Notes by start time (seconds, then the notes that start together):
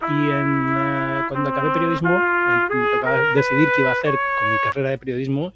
0.01 E4
1.33 C4
2.04 F4
2.69 G#4
3.05 A#4
3.36 B4
4.05 C#5